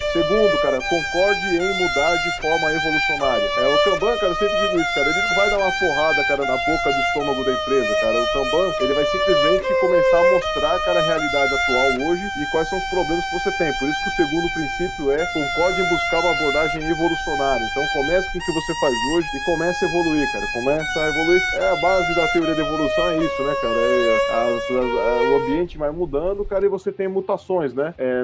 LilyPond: \new Staff \with { instrumentName = "violin" } { \time 4/4 \tempo 4 = 75 d''4 g''4 f''4 g''4 | d''4 dis''4 f''4 g''4 | f''4 dis''2 d''4 | c''4 dis''4 f''4 g''4~ |
g''2. f''4~ | f''4 g''2 ais''4 | gis''2 fis''4 f''4 | dis''4 cis''2 ais'4 | }